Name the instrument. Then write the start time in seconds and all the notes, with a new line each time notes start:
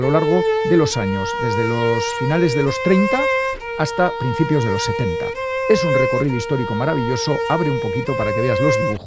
violin
0.01 A4
0.91 A#4
2.66 C5
3.60 A#4
5.34 C5
6.28 A#4
8.05 C5